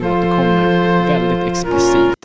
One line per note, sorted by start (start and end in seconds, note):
0.00 1.62 F3
0.00 1.65 F4
0.00 1.64 A4
0.00 1.64 C5
1.62 2.14 A#2
1.62 2.14 C#4
1.62 2.14 F4
1.62 2.14 A#4